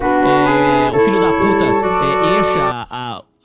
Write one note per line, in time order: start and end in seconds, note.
0.00 0.90 B3
0.00 0.92 D4
0.00 0.45 F#4
0.00 0.91 B4
0.45 0.91 G#4
0.90 1.36 A3
0.90 1.80 E4
0.90 2.72 A4
0.90 1.82 C#5
1.38 1.83 G3
1.80 2.72 F#3
1.80 2.70 F#4
1.80 2.72 D5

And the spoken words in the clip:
É, o filho da puta é, enche a,